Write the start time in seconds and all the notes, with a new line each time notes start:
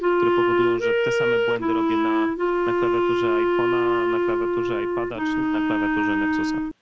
0.00 F4
0.79 A#4
1.59 E4
2.36 F4
5.15 D#4